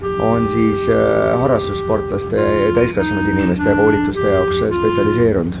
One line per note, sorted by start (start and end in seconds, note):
0.01 2.34 G4
2.34 2.93 F4
2.94 3.53 D#4
3.55 4.13 D4
4.13 4.68 G4
4.68 5.26 F4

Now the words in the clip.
on siis äh, harrastussportlaste ja täiskasvanud inimeste koolituste jaoks spetsialiseerunud.